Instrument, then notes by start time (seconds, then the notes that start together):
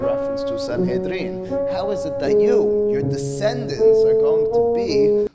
tuba
0.00 C#4
0.76 F#3
1.49 C#4
2.25 G#3
3.02 C#3
3.77 A3
4.50 A#3
4.88 G#3